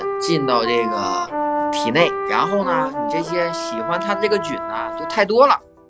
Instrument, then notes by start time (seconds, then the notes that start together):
trombone
0.00 G4
0.63 F4
1.29 D4
1.97 G4
2.61 C4
2.92 D4
3.25 E4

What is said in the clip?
进到这个体内，然后呢，你这些喜欢它的这个菌呢就太多了。